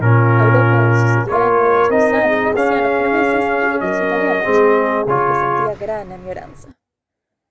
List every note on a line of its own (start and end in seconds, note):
0.00 1.26 A#2
0.00 1.27 C#4
0.00 1.27 F4
0.00 1.27 A#4
1.28 1.89 A#3
1.28 1.91 F4
1.28 2.24 A#4
1.28 1.90 C#5
1.89 2.52 C4
1.89 2.54 D#4
1.89 2.53 D#5
2.24 3.82 G#4
2.54 3.81 C#4
2.54 4.43 C#4
2.54 3.80 F5
3.80 4.44 F#3
3.80 4.44 A#4
3.80 5.06 D#5
4.43 5.06 G#3
4.43 5.06 C4
4.43 5.70 G#4
5.06 5.69 C#3
5.06 5.71 F4
5.06 5.71 C#5